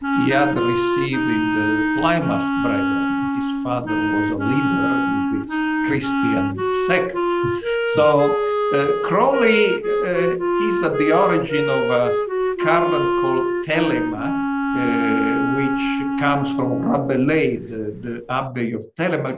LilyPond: \new Staff \with { instrumentName = "clarinet" } { \time 4/4 \tempo 4 = 110 cis'8 dis'8 f'4 dis'2 | cis'2. dis'4 | cis'2 dis'4 cis'4 | fis'4 f'4 ais'4 gis'4~ |
gis'4 ais'4 gis'8 fis'8 f'4 | gis'4 ais'4 gis'8 fis'8 f'4~ | f'4 dis'4 cis'2~ | cis'1 | }